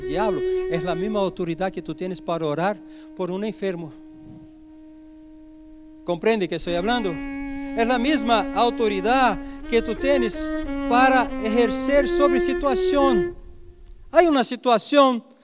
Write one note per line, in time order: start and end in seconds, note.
0.00 1.32 F#4
1.32 6.65 D#4
6.65 9.63 C#4
9.63 9.96 D#4
9.99 10.32 F4
10.33 10.65 D#4
10.65 11.28 C#4
11.28 11.95 C4
11.96 12.62 F4
12.65 12.98 F#4
12.98 13.31 F4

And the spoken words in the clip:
diabo é a mesma autoridade que tu tens para orar por um enfermo. Compreende que estou falando? É a mesma autoridade que tu tens para exercer sobre situação. Há uma situação